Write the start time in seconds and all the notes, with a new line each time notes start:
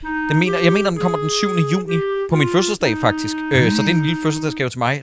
0.03 D#4
0.45 G4
0.94 G#4
1.85 G4
2.29 F4
2.80 D#4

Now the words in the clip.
Det mener, jeg mener, den kommer den 7. juni på min fødselsdag faktisk. Øh, så det er en lille fødselsdagsgave til mig.